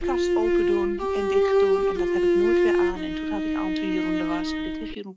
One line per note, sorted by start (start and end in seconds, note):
0.02 0.98 F4
0.98 1.96 G4
1.96 2.94 F4
2.95 4.91 D#4